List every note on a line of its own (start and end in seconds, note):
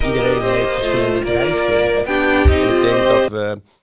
0.00 0.18 D#4
0.00 0.82 G4
0.00 0.41 A#4
0.00 1.23 D#5
0.22 0.41 D4
0.41 0.61 C4
0.41 1.23 C5
0.63 0.80 A#3
0.80 1.22 A3
0.80 2.06 F4
1.23 2.05 A#3
1.23 2.06 A#4
1.23 2.06 D5
2.05 2.46 B3
2.05 2.49 D4
2.05 2.90 G4
2.05 2.47 G5
2.47 3.28 C4
2.47 2.68 D#4
2.47 3.28 D#5
2.68 2.89 F4
2.89 3.28 G4
2.89 3.28 C5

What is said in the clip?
Iedereen heeft verschillende drijfveren. En ik denk dat we,